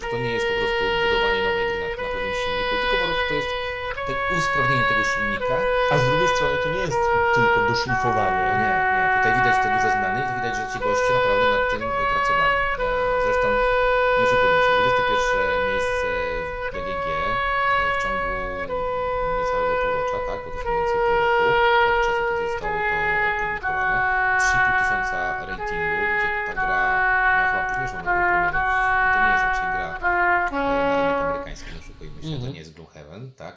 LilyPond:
\new Staff \with { instrumentName = "oboe" } { \time 4/4 \tempo 4 = 61 ais'2 b'2 | cis''4. b'4. ais'4 | fis'2. b'4 | cis''4 b'2.~ |
b'4 cis''2 b'4~ | b'4 ais'2 gis'4 | fis'2 gis'4 fis'4~ | fis'8 f'8 fis'4. f'8 cis'4 | }